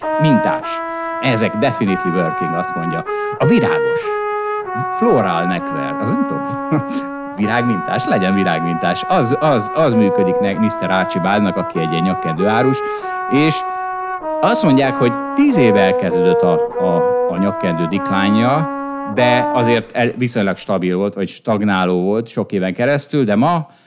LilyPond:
\new Staff \with { instrumentName = "trombone" } { \time 4/4 \tempo 4 = 97 dis'4 e'2 fis'4~ | fis'4 gis'8 ais'4 gis'4 fis'8~ | fis'4 cis'2. | fis'1 |
b4 e'2 fis'4 | gis'4 fis'2 dis'4 | cis'4 b4 ais4 b4 | e'4 cis'2 d'4 | }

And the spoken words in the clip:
mintás. Ezek definitely working, azt mondja. A virágos, floral neckwear, az nem tudom, virágmintás, legyen virágmintás. Az, az, az működik Mr. Archibaldnak, aki egy ilyen nyakkendő árus, és azt mondják, hogy tíz éve elkezdődött a, a, a nyakkendő diklánja, de azért viszonylag stabil volt, vagy stagnáló volt sok éven keresztül, de ma